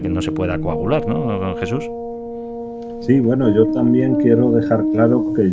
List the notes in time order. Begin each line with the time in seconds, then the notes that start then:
0.00 D#3
0.67 A#3
3.42 D#4
4.08 D4
4.73 D#4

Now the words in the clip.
que no se pueda coagular, ¿no, Jesús? Sí, bueno, yo también quiero dejar claro que